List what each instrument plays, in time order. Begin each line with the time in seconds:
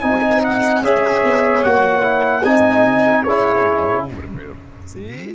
0.00 tuba C4, trombone D#4, horn D#5, trumpet G#5
0.43 trumpet F#5
0.82 tuba C#4, trombone G#4, horn C#5, trumpet E5
1.23 tuba B3
1.63 tuba A#3, trombone F#4, trumpet F#5
2.01 trombone E4
2.44 tuba C4, trombone D#4, horn D#5, trumpet G#5
3.23 tuba C#4, trombone E4, horn G#4, trumpet C#5